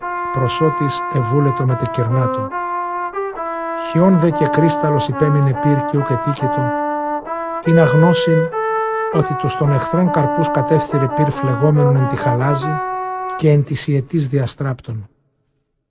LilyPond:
\new Staff \with { instrumentName = "trombone" } { \time 4/4 \tempo 4 = 143 f'1 | e'4 c'4 f'4. g'8 | e'2~ e'16 d'4.~ d'16~ | d'16 cis'4 d'4 e'4 d'8.~ |
d'4~ d'16 e'4 b'4.~ b'16~ | b'16 a'4. g'16 fis'4 e'4 | d'2 e'8 d'8 cis'4 | b8 cis'8 d'8 e'8 fis'2 | }